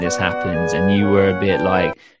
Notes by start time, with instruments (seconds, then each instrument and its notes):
0.00 tuba B3, trombone F#4, horn D5, trumpet F#5
0.51 tuba G#3, trombone B3, trumpet G#5
0.96 tuba A#3, trombone C#4, horn C#5, trumpet F#5
1.47 tuba B3, trombone D4, horn B4, trumpet G5
1.73 tuba C#4, trombone E4